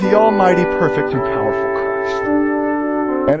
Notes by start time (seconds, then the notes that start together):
0.00 B3 D4 G4 B4
1.12 C#4 E4 A4
2.23 D4
2.80 F#4
3.06 C4